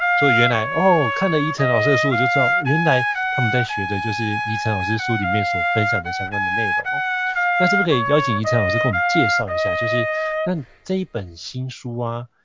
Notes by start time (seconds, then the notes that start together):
0.00 F5
0.52 C#5
1.58 D#5
2.11 F5
2.64 G#5
3.14 F#5
3.68 G#5
4.99 F#5
5.23 F5
6.04 F#5
6.31 G#5
6.84 F#5
7.34 F5
7.89 C#5
8.44 D#5
8.92 F5
9.47 D#5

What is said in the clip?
所以原来哦，看了奕成老师的书，我就知道原来他们在学的就是奕成老师书里面所分享的相关的内容。那是不是可以邀请奕成老师跟我们介绍一下？就是那这一本新书啊，